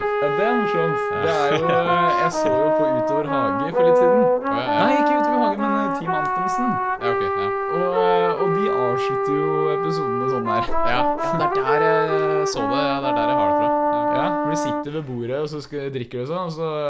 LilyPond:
\new Staff \with { instrumentName = "trombone" } { \time 4/4 \tempo 4 = 129 gis'2.~ gis'8 fis'8 | f'4 dis'2 cis'4 | b4. cis'8 d'2 | cis'4 fis'2 g'4~ |
g'4 a'4 g'2~ | g'2~ g'8 f'8 e'8 d'8 | e'8 f'16 g'16 a'4 g'4 cis'4 | d'1 | }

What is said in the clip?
Ja, det er morsomt. Det er jo Jeg så jo på Utover hage for litt siden. Oh, ja, ja. Nei, ikke Utover hage, men eh, Team Antonsen. ja, ok. Ja. Og, eh, og de avslutter jo episodene sånn her. Ja, ja, det er der jeg, så det. Ja, det er der jeg har det fra. Ja. Ja, De sitter ved bordet og så skal, drikker de sånn, og så